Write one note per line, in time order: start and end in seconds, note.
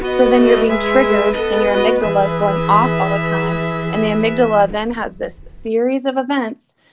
0.00 0.34 B3
0.00 0.66 F#4
0.00 4.62 B4
0.00 0.68 D#5
0.35 0.67 A3
0.67 1.33 G#3
0.67 1.35 G#4
0.67 1.33 E5
1.33 2.02 B3
1.33 1.68 A4
1.33 1.99 D#5
1.70 2.00 F#4
2.00 4.68 E3
2.00 4.64 G#4
2.00 4.66 E5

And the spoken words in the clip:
So then you're being triggered and your amygdala is going off all the time. And the amygdala then has this series of events